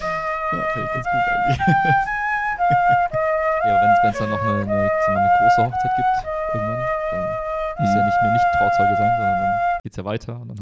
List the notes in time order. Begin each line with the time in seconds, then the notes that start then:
0.00 D#5
1.04 F5
1.58 G5
2.05 G#5
2.57 F5
3.10 D#5
3.60 F5
4.13 C#5
4.66 D#5
5.15 F5
5.70 F#5
6.23 D#5
7.75 F5